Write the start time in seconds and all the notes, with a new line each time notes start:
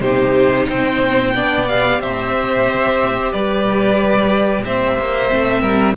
0.00 C3 D#4 G4 C5
0.68 C4 C5 G5
1.34 B3 D4 D5
1.68 G4 F5
2.00 C4 C5 E5
3.31 G3 B4 D5
4.64 C4 C5 E5
4.99 A#3
5.28 A3 C4
5.61 G3 A#4